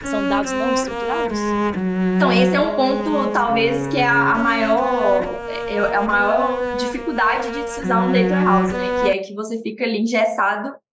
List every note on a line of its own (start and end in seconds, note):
0.03 0.44 C#4
0.44 0.87 C4
0.87 1.30 A#3
1.30 1.74 G#3
1.75 2.60 F#3
2.60 3.47 G#3
3.48 4.35 C#3
4.35 4.78 C#4
4.78 5.21 B3
5.24 6.09 A#3
6.09 6.95 B3
6.95 7.82 A#3
7.83 8.70 F#3
8.70 9.13 B3